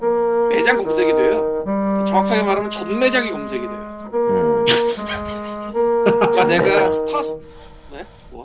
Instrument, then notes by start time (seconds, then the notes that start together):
bassoon
0.00 A#3
0.83 D#3
1.64 G3
2.46 G#3
4.11 A#3
4.96 G#3
5.73 A#3
6.56 D#3